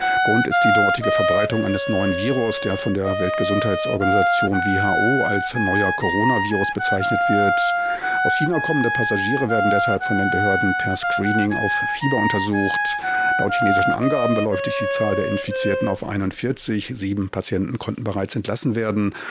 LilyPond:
\new Staff \with { instrumentName = "clarinet" } { \time 4/4 \tempo 4 = 120 fis''4 f''4 dis''4 cis''4~ | cis''2 dis''2 | f''4 fis''2 gis''4 | ais''4 gis''8 fis''8 f''2 |
fis''4 gis''2 f''4 | fis''2 f''8 fis''8 gis''4 | ais''4 gis''4 fis''4 f''4 | dis''4 cis''2 c''4 | }